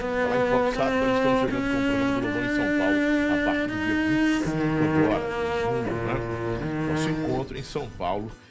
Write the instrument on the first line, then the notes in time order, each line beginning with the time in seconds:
cello
0.00 B3
0.74 C4
1.50 C#4
2.23 D4
3.69 D#4
4.45 D#3
5.11 A#3
5.89 A#2
6.60 D#3